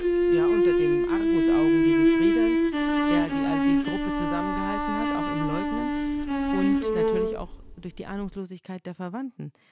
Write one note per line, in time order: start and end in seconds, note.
0.00 1.08 F4
1.08 2.72 E4
2.72 3.27 D4
3.29 3.83 C#4
3.84 6.27 D4
6.27 6.81 C#4
6.81 7.36 A3